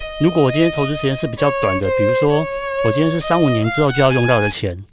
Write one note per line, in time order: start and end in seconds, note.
0.00 1.36 D#5
1.37 1.82 C#5
1.82 2.28 C5
2.29 3.20 C#5
3.20 3.64 D#5
3.64 3.86 F5
3.87 4.09 F#5
4.09 4.53 G#5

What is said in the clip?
如果我今天投资时间是比较短的，比如说我今天是三五年之后就要用到的钱。